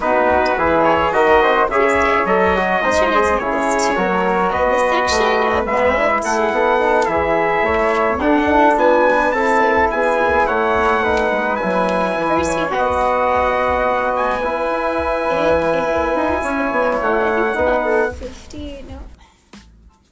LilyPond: <<
  \new Staff \with { instrumentName = "trumpet" } { \time 4/4 \tempo 4 = 106 b'4. cis''8 dis''4 e''4 | dis''2 cis''2 | dis''2 e''4 fis''4~ | fis''8 e''2 fis''4 gis''8~ |
gis''8 a''4 gis''4 fis''4.~ | fis''8 gis''2 fis''4.~ | fis''4 gis''2.~ | gis''2 fis''2 | }
  \new Staff \with { instrumentName = "flute" } { \time 4/4 fis'4 gis'4 ais'8 c''8 cis''4~ | cis''4 c''4 gis'4 ais'4 | b'2. a'16 gis'16 a'8~ | a'8 gis'4 cis''4 a'4 b'8~ |
b'8 a'4 gis'4 cis''4 b'8~ | b'2 cis''8 dis''4.~ | dis''4. b'2~ b'8~ | b'4 cis''2 b'8 a'8 | }
  \new Staff \with { instrumentName = "trombone" } { \time 4/4 dis'4 e'4 fis'4 gis'4 | a'8 fis'8 dis'8 gis'8 e'4 fis'4~ | fis'2 b8 e'4. | dis'8 e'2 d'4.~ |
d'8 e'2. dis'8~ | dis'8 e'2 fis'4.~ | fis'4. e'2~ e'8~ | e'2. dis'4 | }
  \new Staff \with { instrumentName = "bassoon" } { \time 4/4 b4 e4 dis4 cis4 | fis4 gis4 cis4 fis4 | b4 a4 gis4 a8 b8~ | b8 e4 a4 d'4 b8~ |
b8 c'4 b4 a4. | gis8 fis4 e4 b4.~ | b2 e'4 e4 | e'8 dis'8 cis'8 b8 a4 b4 | }
>>